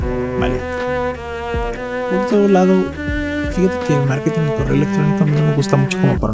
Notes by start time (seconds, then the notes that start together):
0.01 B2
0.59 B3
1.15 A#3
1.76 B3
2.34 C#4
2.95 D4
3.52 B3
4.08 A3
4.68 G3
5.30 A3
5.60 G3
5.89 F#3